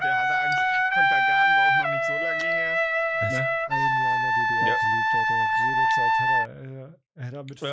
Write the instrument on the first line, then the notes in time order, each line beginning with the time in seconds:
trumpet
0.00 F#5
0.91 G5
1.83 E5
3.70 A5